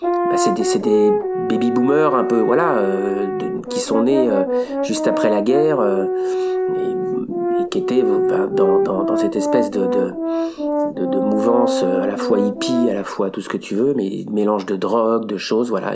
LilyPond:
\new Staff \with { instrumentName = "horn" } { \time 4/4 \tempo 4 = 148 f'4. fis'8 gis'4 fis'4~ | fis'1~ | fis'4 b8 cis'8 dis'8 cis'8 b8 cis'8 | dis'4. f'8 fis'2~ |
fis'2 f'4 fis'4~ | fis'4 g'4 e'4 d'4 | b4 e'4 d'4 c'4~ | c'2 b4 e'4 | }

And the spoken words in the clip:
bah, c'est des des baby boomers un peu voilà euh, qui sont nés euh, juste après la guerre euh, et, et qui étaient bah, dans, dans dans cette espèce de de de, de mouvance euh, à la fois hippie, à la fois tout ce que tu veux, mais mélange de drogue, de choses, voilà.